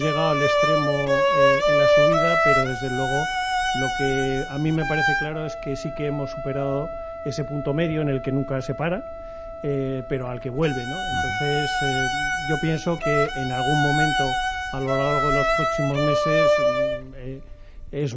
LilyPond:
\new Staff \with { instrumentName = "violin" } { \time 4/4 \tempo 4 = 113 d''2 cis''4 d''4 | e''4 fis''2.~ | fis''4 g''4 e''2~ | e''1~ |
e''1 | fis''1~ | fis''8 e''8 fis''2. | e''2 d''2 | }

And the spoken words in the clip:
llegado al extremo en la subida, pero desde luego lo que a mí me parece claro es que sí que hemos superado ese punto medio en el que nunca se para, eh, pero al que vuelve, ¿no? Entonces, eh, yo pienso que en algún momento a lo largo de los próximos meses mm, eh, es